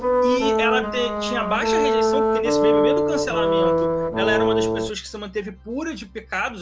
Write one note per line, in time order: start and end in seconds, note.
0.00 0.39 B3
0.39 0.80 A3
0.81 1.60 G#3
1.60 2.42 A3
2.42 3.25 D3
3.29 4.11 E3
4.11 4.89 A2